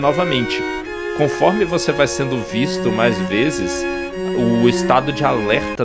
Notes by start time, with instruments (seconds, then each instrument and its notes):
0.00 cello D#4, viola F#4, violin C5 F#5
0.42 violin A#4
0.83 viola F4, cello F4, violin G#4 G#5
1.65 cello A#3, violin C#5
2.47 cello F#3, viola F#4, violin A#5
3.29 cello C#4, viola F4, violin G#5
4.10 cello F#3, viola F#4, violin A#5
4.56 viola F4
4.96 cello G#3, viola D#4, violin G#5
5.36 violin C5